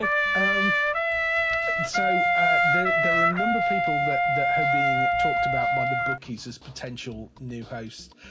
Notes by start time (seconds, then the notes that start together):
0.02 D5
0.94 E5
1.93 F5
2.84 E5
3.36 F5